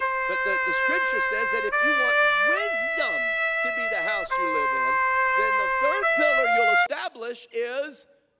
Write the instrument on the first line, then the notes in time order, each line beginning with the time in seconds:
trumpet
0.00 C5
1.71 D5
2.56 E5
4.30 C5
6.02 E5
6.43 F5